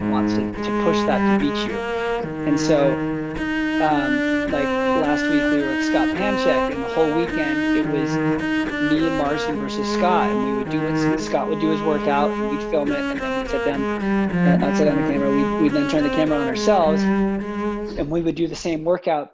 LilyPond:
\new Staff \with { instrumentName = "cello" } { \time 4/4 \tempo 4 = 107 gis,4 gis4 g8 gis8 ais4 | dis2 dis'4 d'4 | c'4 d'4 dis'4 c'4 | ais4 dis'4 dis4 dis'8 d'8 |
c'8 ais8 gis2 dis4 | gis2. cis'8 c'8 | ais8 gis8 g8 f8 g8 dis8 gis4 | cis'8 c'8 ais8 gis8 g4 gis4 | }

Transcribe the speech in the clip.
wants to to push that to beat you. And so um, like last week we were with Scott Panchik, and the whole weekend it was me and Marston versus Scott, and we would do what Scott would do his workout, and we'd film it, and then we'd sit down, uh, not sit down the camera. We'd we'd then turn the camera on ourselves, and we would do the same workout,